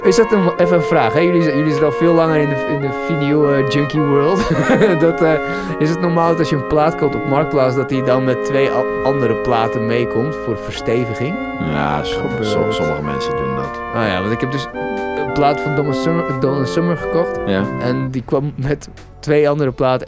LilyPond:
<<
  \new Staff \with { instrumentName = "trumpet" } { \time 4/4 \tempo 4 = 106 cis''4 f''4. dis''8 cis''4 | dis''4 f''4 dis''4 cis''4 | dis''4 f''4 dis''2 | f''2 dis''2~ |
dis''2. f''4~ | f''4 fis''4 f''4 cis''4 | d''2 g''4 f''4 | e''4 d''2 c''4 | }
  \new Staff \with { instrumentName = "horn" } { \time 4/4 ais'4 c''8 ais'8 c''4 ais'4 | gis'2. ais'4 | gis'2 ais'4 gis'4~ | gis'1~ |
gis'1~ | gis'4 ais'4 c''4 ais'4~ | ais'2 g'2~ | g'4 a'4 g'8 f'8 e'4 | }
  \new Staff \with { instrumentName = "trombone" } { \time 4/4 f'1 | dis'4 cis'4 c'4 f'4 | dis'4 cis'2 c'4 | cis'2 c'2~ |
c'2. cis'4~ | cis'2 c'4 f'4~ | f'2 d'2 | c'2 b4 g4 | }
  \new Staff \with { instrumentName = "tuba" } { \time 4/4 ais4 a2 ais4 | c'4 cis'4 gis4 ais4 | c'4 cis'4 fis4 gis8 fis8 | f8 dis8 cis4 gis2~ |
gis2. cis'4 | c'4 ais4 a4 ais4~ | ais2 b2 | c'4 f4 g4 c4 | }
>>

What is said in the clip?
Is dat een, even een vraag? Hè? Jullie, jullie zitten al veel langer in de, in de vinyl eh, junkie world. dat, eh, is het normaal dat als je een plaat koopt op Marktplaats... dat die dan met twee andere platen meekomt voor versteviging? Ja, sommige, Gebeurt. som- sommige mensen doen dat. Oh ja, want ik heb dus een plaat van Donna Summer, Donna Summer gekocht. Ja. En die kwam met twee andere platen.